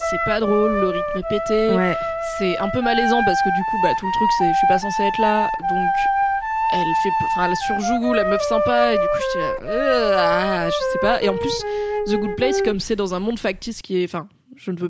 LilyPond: \new Staff \with { instrumentName = "flute" } { \time 4/4 \tempo 4 = 150 e''4 d''2 e''4~ | e''2. g''4~ | g''4 a''4 ais''4 g''4 | a''2 g''2 |
a''2. g''8 f''8 | dis''4 d''2 c''4 | dis''4 d''4 dis''8 d''8 c''4 | ais'4 gis'2 g'4 | }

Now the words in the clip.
C'est pas drôle, le rythme est pété. ouais. C'est un peu malaisant parce que du coup bah tout le truc c'est je suis pas censée être là donc elle fait enfin elle surjoue la meuf sympa et du coup j'étais là euh, ah, je sais pas. Et en plus The Good Place comme c'est dans un monde factice qui est enfin je ne veux